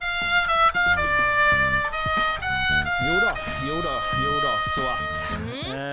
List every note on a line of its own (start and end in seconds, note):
0.00 0.47 F5
0.47 0.71 E5
0.74 0.96 F5
0.96 1.91 D5
1.91 2.39 D#5
2.41 2.84 F#5
2.84 3.32 F5
3.34 5.38 D#5